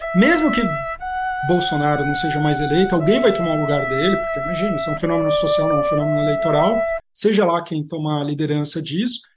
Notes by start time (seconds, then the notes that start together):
0.00 E5
0.99 F#5
2.99 E5
5.01 D5
5.99 E5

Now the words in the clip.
Mesmo que Bolsonaro não seja mais eleito, alguém vai tomar o lugar dele, porque imagina, isso é um fenômeno social, não é um fenômeno eleitoral, seja lá quem tomar a liderança disso,